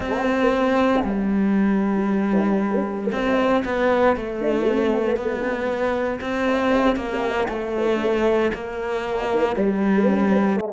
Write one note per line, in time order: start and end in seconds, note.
0.00 1.03 C4
1.03 3.10 G3
3.11 3.63 C4
3.64 4.16 B3
4.16 5.16 A3
5.16 6.19 B3
6.20 6.95 C4
6.95 7.47 A#3
7.48 8.51 A3
8.53 9.55 A#3
9.55 10.59 G3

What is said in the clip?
talte de sammen, de som frykter Herren, den ene med den andre, og Herren gav akt og hørte. Og det ble skrevet for